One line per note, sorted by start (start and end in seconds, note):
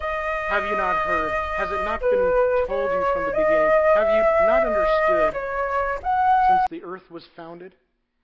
0.00 2.00 D#5
2.00 2.67 B4
2.68 3.33 C#5
3.33 3.99 D#5
3.99 4.64 E5
4.64 5.31 D#5
5.32 5.99 C#5
6.02 6.67 F#5